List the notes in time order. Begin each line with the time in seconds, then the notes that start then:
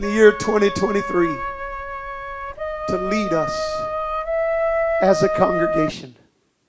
0.01 C#5
2.56 D#5
4.25 E5
5.05 D#5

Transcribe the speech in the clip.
the year 2023 to lead us as a congregation